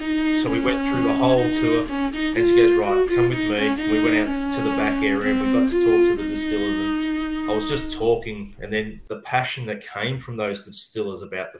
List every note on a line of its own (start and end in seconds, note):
0.00 0.45 D#4
0.45 1.37 C#4
1.37 1.84 D#4
1.89 2.12 C#4
2.13 2.35 D#4
2.35 2.82 F4
2.84 3.07 F#4
3.08 3.31 F4
3.31 3.55 D#4
3.57 3.77 C#4
3.77 4.25 D#4
4.25 5.20 C#4
5.22 5.69 C4
5.71 6.16 F4
6.16 8.07 D#4